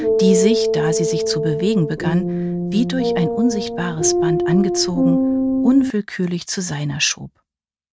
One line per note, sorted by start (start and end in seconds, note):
0.00 1.97 A3
2.00 2.98 F3
2.98 3.96 A#3
3.99 4.94 F4
4.94 5.90 C4